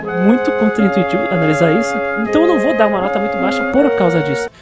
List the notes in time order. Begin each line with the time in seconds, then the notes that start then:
0.00 G#3 G#4 C5
0.07 F#5
0.75 C#4 C#5 F5
2.25 G#3 C5 D#5
3.00 C#4 C#5 F5
3.37 C4
3.73 A#3 A#4 F#5